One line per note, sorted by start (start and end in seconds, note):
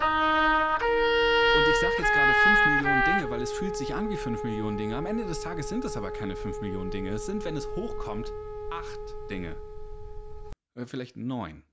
0.00 0.79 D#4
0.81 2.01 A#4
2.01 2.82 G#4
2.84 3.22 G4
3.22 10.51 G#4